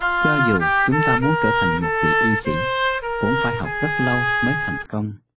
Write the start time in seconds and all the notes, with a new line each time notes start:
0.00 F4
0.59 G4
0.91 A4
1.20 A#4
1.81 A4
2.44 C5
3.02 A#4
3.64 G#4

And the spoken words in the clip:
cho dù chúng ta muốn trở thành một vị y sĩ, cũng phải học rất lâu mới thành công.